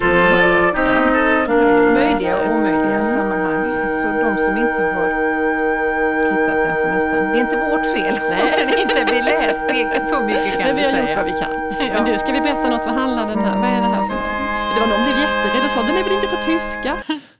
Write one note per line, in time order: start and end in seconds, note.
0.00 0.74 F3
0.00 0.71 F4
0.00 0.72 A4
0.00 0.37 C5
0.39 0.74 D5
0.71 1.47 C4
0.71 1.46 D#4
0.71 1.11 G4
0.71 1.46 D#5
1.13 1.47 A4
1.46 2.20 A#3
1.46 2.20 D4
1.46 14.06 A#4
1.46 2.20 F5
2.20 3.68 D#4
2.20 17.02 D#4
2.20 13.33 G5
3.73 11.88 D#3
11.88 13.32 D#4
13.32 14.06 G3
13.32 14.09 A#5
14.08 17.02 G#3
14.08 17.02 C5
14.08 17.02 G#5